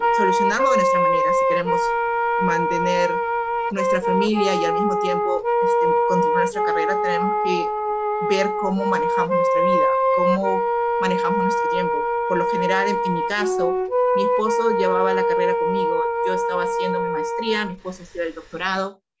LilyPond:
\new Staff \with { instrumentName = "saxophone" } { \time 4/4 \tempo 4 = 108 ais'4 c''2 ais'4~ | ais'2~ ais'8. c''8 ais'8 gis'16~ | gis'4.~ gis'16 ais'2 gis'16~ | gis'2.~ gis'8. ais'16~ |
ais'8. c''2 ais'4~ ais'16~ | ais'1 | fis'4 b'4 ais'2~ | ais'1 | }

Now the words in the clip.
solucionarlo de nuestra manera, si queremos mantener nuestra familia y al mismo tiempo este, continuar nuestra carrera, tenemos que ver cómo manejamos nuestra vida, cómo manejamos nuestro tiempo. Por lo general, en, en, mi caso, mi esposo llevaba la carrera conmigo, yo estaba haciendo mi maestría, mi esposo hacía el doctorado,